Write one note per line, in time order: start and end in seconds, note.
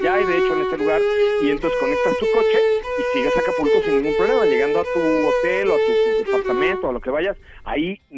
0.00 0.77 F#4
0.77 1.58 G#4
1.61 2.21 B4
2.21 2.81 A4
2.83 3.63 B4
3.63 3.82 A4
3.82 4.02 G#4
4.03 4.83 A4
4.83 5.64 B4
5.64 6.24 A4
6.25 6.44 G4
6.44 6.85 F#4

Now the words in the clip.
ya hay de hecho en ese lugar y entonces conectas tu coche y sigues a Acapulco sin ningún problema, llegando a tu hotel o a tu departamento o a lo que vayas, ahí